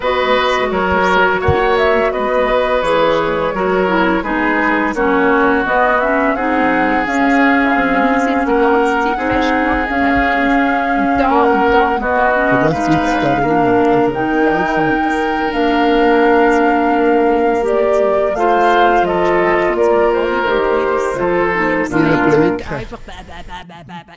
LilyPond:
<<
  \new Staff \with { instrumentName = "flute" } { \time 4/4 \tempo 4 = 85 dis''4 cis''4 fis''8 e''8 dis''4 | cis''2 b'4 cis''4 | dis''8 e''8 fis''4 f''2 | fis''2 f''2 |
fis''4 dis''4 f''2 | g''2 f''2~ | f''4 d''4 f''4 dis''4 | d''8 c''2~ c''8 ais'4 | }
  \new Staff \with { instrumentName = "oboe" } { \time 4/4 b'4 ais'4 cis''4 b'4~ | b'4 ais'4 gis'4 fis'4~ | fis'4 gis'2. | ais'4 gis'2. |
ais'4 fis'4 b'4 ais'4~ | ais'1~ | ais'2 c''4 a'4 | ais'2 a'4 f'4 | }
  \new Staff \with { instrumentName = "clarinet" } { \time 4/4 fis'1 | gis'4 fis'8 e'8 dis'4 cis'4 | b8 cis'8 dis'4 cis'2~ | cis'4 dis'4 cis'2~ |
cis'4 b8 cis'8 dis'4 d'4 | dis'2 d'2~ | d'4 g'4 f'2~ | f'4 g'4 f'8 dis'8 d'4 | }
  \new Staff \with { instrumentName = "bassoon" } { \time 4/4 b4 fis4 ais4 b4 | e4 fis4 gis4 ais4 | b4 c'4 cis'4 c'4 | ais4 c'4 cis'2 |
ais4 b4 gis4 ais4 | dis2 ais2~ | ais2 a4 f4 | ais4 dis4 f4 ais,4 | }
>>